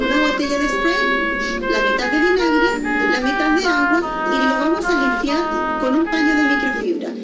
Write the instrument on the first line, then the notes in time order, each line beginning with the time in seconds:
oboe
0.00 C5
0.41 C#5
1.61 C5
2.00 G#4
2.38 A#4
2.83 G#4
3.21 G4
3.63 F4
4.01 D#4
4.82 F4
5.27 D#4
6.05 G#4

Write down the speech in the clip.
una botella de spray la mitad de vinagre, la mitad de agua y lo vamos a limpiar con un paño de microfibra.